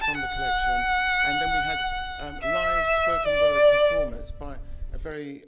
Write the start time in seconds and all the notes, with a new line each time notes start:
0.00 A5
0.14 F#5
2.41 E5
3.24 D5